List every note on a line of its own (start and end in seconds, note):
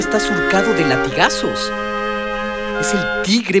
0.00 1.09 C#4
0.00 0.55 F4
0.00 0.53 G#4
0.00 1.09 F5
0.53 1.08 G4
0.53 1.08 A#4
1.08 3.26 G#3
1.08 3.26 G#4
1.08 3.26 C5
1.08 2.73 D#5
2.73 3.26 F5